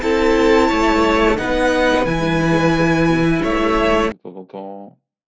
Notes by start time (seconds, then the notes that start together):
0.00 C4 E4 A4 A5
0.68 A3 C#5
1.37 B3 D#4 B4 F#5
2.05 E3 E4 G#5
3.42 A3 C#5 E5